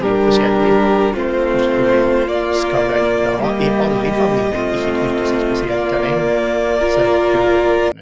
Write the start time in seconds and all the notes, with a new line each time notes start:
0.00 G3 D4 G4 A#4
1.13 A3 C4 F4 C5
2.27 A#3 D5
3.38 G3 G4 D#5
4.52 A3 C4 F4
5.67 A#3 D5
6.79 F4 A#4